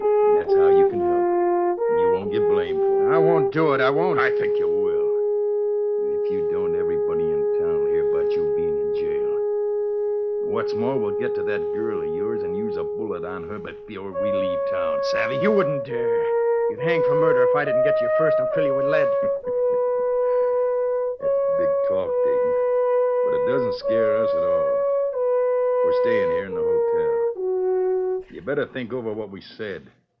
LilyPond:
\new Staff \with { instrumentName = "horn" } { \time 4/4 \tempo 4 = 68 gis'8 g'8 f'4 ais'8 gis'8 g'4 | gis'1~ | gis'1~ | gis'1 |
cis''2 ais'4 b'4 | dis''4 cis''4 b'2 | cis''4 b'2 cis''4~ | cis''8 b'4. ais'4 fis'4 | }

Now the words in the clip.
and that's how you can help. And you won't get blamed for it. I won't do it. I won't. I think you will. If you don't, everybody in town will hear about you being in jail. What's more, we'll get to that girl of yours and use a bullet on her before we leave town. Savvy? You wouldn't dare. You'd hang for murder if I didn't get you first and fill you with lead. That's big talk, Dayton. But it doesn't scare us at all. We're staying here in the hotel. You better think over what we said